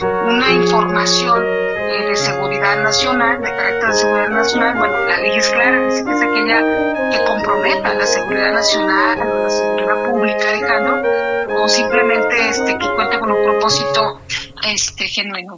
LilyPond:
<<
  \new Staff \with { instrumentName = "trumpet" } { \time 4/4 \tempo 4 = 136 cis''2. dis''4~ | dis''4 f''2~ f''8. fis''16~ | fis''8. gis''4 fis''4 f''4 dis''16~ | dis''4.~ dis''16 f''4 g''4 gis''16~ |
gis''8. ais''4 gis''4. b''8 ais''16~ | ais''8. gis''2~ gis''16 dis''4 | f''4 g''4 gis''4 f''4 | fis''4 f''4 dis''4 cis''4 | }
  \new Staff \with { instrumentName = "horn" } { \time 4/4 ais'4 gis'4 cis''2 | c''8 cis''2.~ cis''8~ | cis''8. c''4 ais'4 gis'8 ais'8 c''16~ | c''4.~ c''16 ais'2 c''16~ |
c''8. cis''4 c''4 dis''4~ dis''16~ | dis''16 cis''8 c''2.~ c''16 | cis''2 c''2 | ais'4 gis'8 ais'8 c''4 cis''4 | }
  \new Staff \with { instrumentName = "trombone" } { \time 4/4 fis'4 gis'2 ais'4 | gis'2.~ gis'8. ais'16~ | ais'8. dis'4 cis'8 dis'8 f'8 g'8 gis'16~ | gis'4.~ gis'16 f'4 dis'4~ dis'16~ |
dis'2~ dis'8. gis'4 g'16~ | g'8. dis'2~ dis'16 gis'4~ | gis'4 ais'4 dis'4 f'8 dis'8 | cis'8 dis'8 f'8 fis'8 gis'2 | }
  \new Staff \with { instrumentName = "tuba" } { \time 4/4 fis4 f2 fis4 | gis4 cis4.~ cis16 cis'8 c'8 ais16~ | ais8. gis4 ais8 c'8 cis'4 gis16~ | gis8. c'4 d'4 dis'8 d'8 c'16~ |
c'16 ais8 gis8 g8 gis8 ais8 c'8 cis'8 dis'16~ | dis'8. gis2.~ gis16 | cis'8 c'8 ais4 gis4 a4 | ais8 c'8 cis'4 gis4 cis4 | }
>>